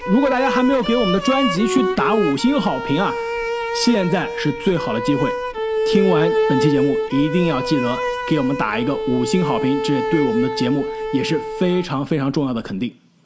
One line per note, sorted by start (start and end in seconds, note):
0.00 0.79 B4
0.83 1.20 D5
1.20 1.57 C#5
1.57 1.96 F#4
1.98 2.37 G#4
2.37 4.74 A#4
4.74 5.53 B4
5.53 7.09 A4
7.09 8.67 B4
8.70 11.86 A4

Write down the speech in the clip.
如果大家还没有给我们的专辑去打五星好评啊，现在是最好的机会。听完本期节目，一定要记得。给我们打一个五星好评，这对我们的节目也是非常非常重要的肯定。